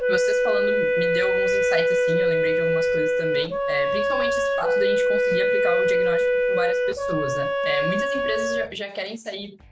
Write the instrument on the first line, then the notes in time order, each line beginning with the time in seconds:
clarinet
0.00 B4
3.50 C#5
4.63 B4
6.96 C#5